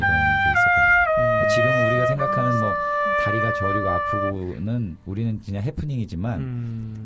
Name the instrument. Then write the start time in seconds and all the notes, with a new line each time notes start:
trumpet
0.00 G5
0.55 F5
1.06 D#5
2.18 D5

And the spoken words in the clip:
이런 게 있었거든요. 음. 지금은 우리가 생각하는 뭐 다리가 저리고 아프고는 우리는 그냥 해프닝이지만 음.